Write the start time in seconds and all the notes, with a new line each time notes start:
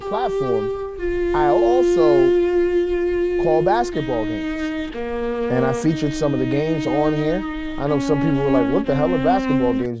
0.00 G4
0.98 F4
3.93 D#4
4.93 A#3
5.87 D#4
7.87 C#4
8.84 C4